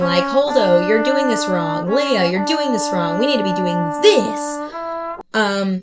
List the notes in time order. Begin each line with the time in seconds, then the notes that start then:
0.00 C#4
0.49 D4
1.87 C#4
2.36 D4
4.71 E4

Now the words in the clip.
like, Holdo, you're doing this wrong. Leia, you're doing this wrong. We need to be doing this. Um,